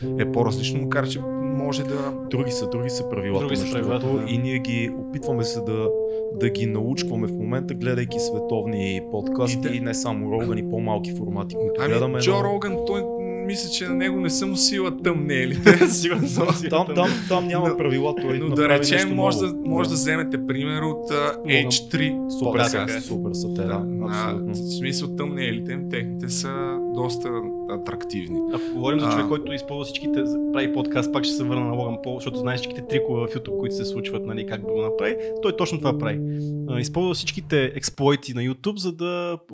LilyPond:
\new Staff \with { instrumentName = "tuba" } { \time 4/4 \tempo 4 = 52 c4 c'4 b4 c'4~ | c'8 ais8 a8 g8 f4 ais4 | c'4 f4 a4 ais4 | c'4 f2 f'4 |
d'4 c'4 ais4 c'4 | f2. f'4~ | f'8 e'8 d'8 cis'8 d'4. cis'8 | b8 a8 g4 a4 d4 | }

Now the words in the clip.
е по-различно, макар че може да... Други са, други са правилата, Други са между правилата, да. и ние ги опитваме се да, да ги научваме в момента, гледайки световни подкасти, И да- и не само Роган и по-малки формати, които Ами гледаме. Джо но- Роган, той мисля, че на него не съм усила тъмнелите. Сигурно съм си. там, там, там няма Но- правила, той Но да направи нещо речем, може ново. да, може да вземете пример от uh, Логан. H3 Супер са, супер са те, да, Да, абсолютно. на, в смисъл тъмнелите им, техните са доста атрактивни. Ако говорим за А. човек, който използва всичките, прави подкаст, пак ще се върна на Логан Пол, защото знаеш всичките трикове в YouTube, които се случват, нали, как да го направи. Той точно това прави. А, Използва всичките експлойти на YouTube, за да